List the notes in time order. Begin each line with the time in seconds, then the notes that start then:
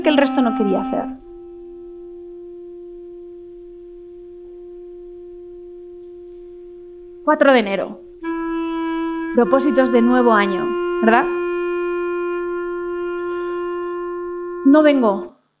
0.00 C4
1.17 F4
8.20 E4
9.41 F4